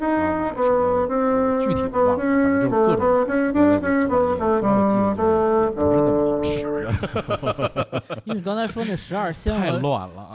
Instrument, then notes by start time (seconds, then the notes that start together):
bassoon
0.00 D#4
0.55 B3
1.08 C4
1.92 B3
2.16 C#4
2.70 A3
2.98 B3
3.27 C#4
3.53 D4
3.81 C#4
4.08 B3
4.39 A3
4.61 G3
5.16 A3
5.75 D3